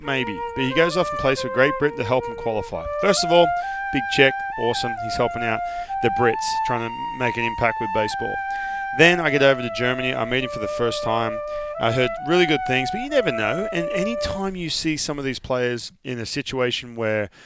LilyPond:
\new Staff \with { instrumentName = "flute" } { \time 4/4 \tempo 4 = 133 ais'4. c''8 d''4 c''4 | ais'2 d''4 f''4 | g''2 a''8 g''8 f''4~ | f''4 g''4 a''4 ais''4~ |
ais''4 a''4 g''2 | fis''8 e''2~ e''8 d''4~ | d''2 e''4 fis''4~ | fis''4 e''4. d''4. | }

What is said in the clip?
Maybe. But he goes off and plays for Great Britain to help him qualify. First of all, big check, awesome. He's helping out the Brits, trying to make an impact with baseball. Then I get over to Germany. I meet him for the first time. I heard really good things, but you never know. And anytime you see some of these players in a situation where